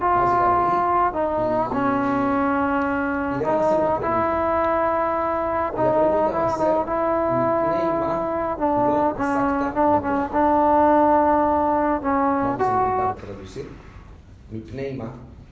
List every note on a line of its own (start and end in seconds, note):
0.00 1.13 F4
1.13 1.70 D#4
1.72 3.43 C#4
3.43 4.01 D#4
4.02 5.73 E4
5.76 6.31 D#4
6.31 6.57 E4
6.57 6.86 D#4
6.86 8.57 E4
8.58 9.15 D4
9.17 9.74 C#4
9.74 10.01 D4
10.01 10.30 C#4
10.32 12.01 D4
12.01 12.58 C#4
12.58 13.16 F#4